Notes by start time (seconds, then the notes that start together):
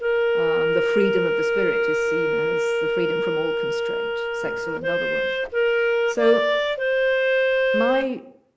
0.00 A#4
4.82 C5
5.51 A#4
6.16 D5
6.77 C5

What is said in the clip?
Um, the freedom of the spirit is seen as the freedom from all constraint, sexual and otherwise. So, my